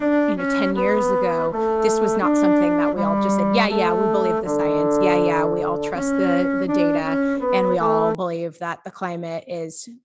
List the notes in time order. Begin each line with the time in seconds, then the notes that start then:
0.00 D4
0.36 C#4
0.74 B3
1.52 A3
2.21 D4
2.95 G3
3.69 A3
4.43 D3
5.94 C#4
6.67 D4
7.02 C#4
7.39 B3
7.79 A3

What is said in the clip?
you know 10 years ago this was not something that we all just said yeah yeah we believe the science yeah yeah we all trust the the data and we all believe that the climate is